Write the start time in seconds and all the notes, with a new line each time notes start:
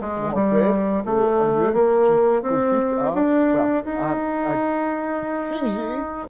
0.00 G#3
0.34 G3
1.05 A3
1.73 A#3
2.42 C4
3.14 D4
3.84 D#4